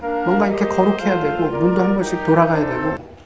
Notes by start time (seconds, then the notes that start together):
0.00 A#3 D4 A#4 F5
0.49 G4 C5 D#5
0.98 A3 F4 F5
1.50 A#3 A#4 D5
1.98 D#4 G4 A#4
2.50 D4 A4 C5
2.74 C4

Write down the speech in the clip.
뭔가 이렇게 거룩해야 되고 눈도 한 번씩 돌아가야 되고